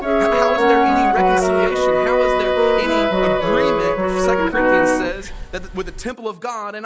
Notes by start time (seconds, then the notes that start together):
0.00 C#4 G#4 C#5 E5
0.29 B3
0.55 A#3 C#4 F#5
0.86 G#3
1.11 F#3 F#4 B4
1.41 A#4 E5
1.70 B3 B4 D#5
2.55 A#3
2.81 G#3 E4 E5
3.10 F#3 F#4 D#5
3.40 E3 G#4 C#5
3.95 F#3 F#4
4.22 A#4
4.37 E4
4.50 B2 D#4 F#4 B4